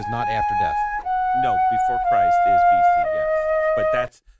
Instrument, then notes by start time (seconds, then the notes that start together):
flute
0.00 G#5
1.03 F#5
2.04 F5
3.04 D#5